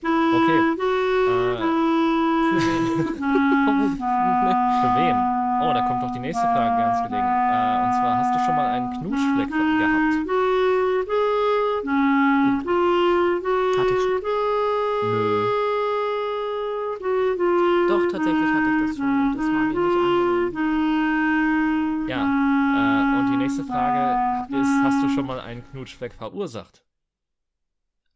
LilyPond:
\new Staff \with { instrumentName = "clarinet" } { \time 4/4 \tempo 4 = 76 e'4 fis'4 e'2 | cis'4 b2. | ais4 b2~ b8 cis'8 | dis'4 fis'4 gis'4 cis'4 |
f'4 fis'4 gis'2~ | gis'4. fis'8 f'4 dis'4 | cis'8 dis'8 f'4 dis'2 | cis'2 b4 cis'4 | }